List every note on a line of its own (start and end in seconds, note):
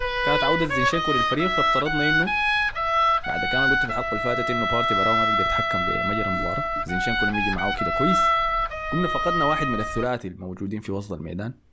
0.00 0.68 B4
0.69 0.91 C#5
0.91 1.37 D#5
1.38 1.84 E5
1.84 2.25 F#5
2.25 2.71 G#5
2.74 3.20 E5
3.23 3.88 F#5
3.88 6.86 E5
6.88 7.32 F#5
7.32 7.55 G#5
7.57 7.77 F#5
7.77 8.69 E5
8.70 10.06 D#5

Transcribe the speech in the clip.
كانت عودة زينشينكو للفريق فافترضنا إنه بعد كان قلت في الحلقة اللي فاتت إنه بارتي براه ما بيقدر يتحكم بمجرى المباراة. زينشينكو لما يجي معاه كده كويس. قمنا فقدنا واحد من الثلاثي الموجودين في وسط الميدان.